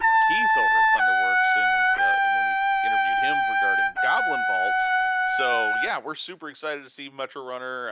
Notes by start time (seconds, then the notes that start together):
0.00 A5
0.98 F#5
1.97 G5
3.95 F#5